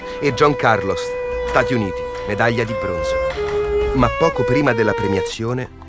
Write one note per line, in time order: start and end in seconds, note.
0.00 2.67 B4
2.67 3.33 C5
3.35 4.01 G#4
4.01 4.34 C#5
4.34 4.64 B4
4.64 5.31 A#4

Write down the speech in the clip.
e John Carlos, Stati Uniti, medaglia di bronzo. Ma poco prima della premiazione,